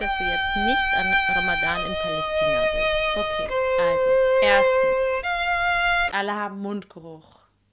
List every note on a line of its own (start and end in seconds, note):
0.00 1.74 G5
1.74 3.48 D#5
3.49 5.23 C5
5.23 6.09 F5